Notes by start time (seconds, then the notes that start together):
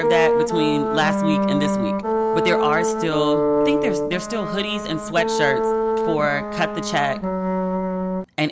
0.00 A#3
0.47 A3
1.00 G3
2.02 A3
3.09 D3
4.10 G#3
5.14 A3
6.17 G#3
7.20 F#3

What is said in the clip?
of that between last week and this week. But there are still, I think there's there's still hoodies and sweatshirts for cut the check and